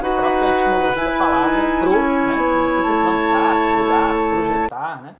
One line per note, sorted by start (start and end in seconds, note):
0.00 0.94 D#4
0.00 0.95 F#4
0.00 1.89 B4
0.00 0.95 F#5
0.95 4.69 E4
0.95 1.40 E4
0.95 2.82 G#5
1.40 1.87 D#4
1.89 2.36 C#4
1.89 4.69 C#5
2.36 2.83 B3
2.82 4.69 A3
2.82 4.69 A5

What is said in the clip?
A própria etimologia da palavra pro, né, significa lançar, se jogar, projetar, né?